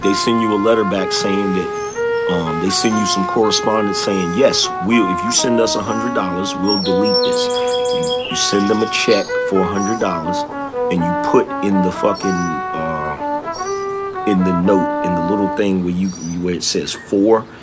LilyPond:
\new Staff \with { instrumentName = "trombone" } { \time 4/4 \tempo 4 = 123 f'2 gis'2 | ais'4 gis'8 fis'8 f'4 gis'4~ | gis'4. fis'8 f'4 dis'4 | cis'2 b2~ |
b4 fis'2 b'8 gis'8 | fis'8 e'8 d'8 cis'8 b8 d'4 cis'8 | d'8 e'8 fis'2 d'8 e'16 fis'16 | g'4 fis'8 e'8 d'2 | }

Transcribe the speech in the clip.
They send you a letter back saying that um, they send you some correspondence saying, yes, we'll if you send us a hundred dollars, we'll delete this. You, you send them a check for a hundred dollars and you put in the fucking uh, in the note in the little thing where you where it says for